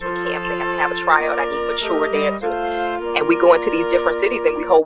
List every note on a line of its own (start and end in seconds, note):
0.00 1.17 F3
0.00 1.81 F4
0.00 1.19 A4
0.00 1.19 C5
1.17 1.77 A#3
1.17 2.39 A#4
1.17 1.79 D5
1.80 2.10 A3
1.80 2.41 G4
1.80 2.40 D#5
2.10 2.40 G3
2.40 2.99 A3
2.40 4.79 F4
2.40 2.99 C5
2.40 3.00 F5
2.99 4.79 A#3
2.99 4.79 A#4
2.99 4.79 D5